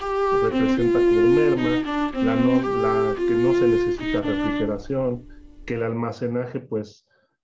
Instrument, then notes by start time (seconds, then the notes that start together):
viola
0.00 G4
0.50 C4
0.77 F4
1.57 D#4
1.85 D4
2.13 C4
2.62 G4
3.17 F4
3.99 D#4
4.22 D4